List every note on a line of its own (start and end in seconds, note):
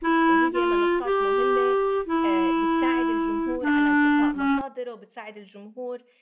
0.01 0.51 E4
0.51 1.02 F4
1.03 2.06 G4
2.06 3.59 E4
3.60 4.34 D4
4.34 4.60 C#4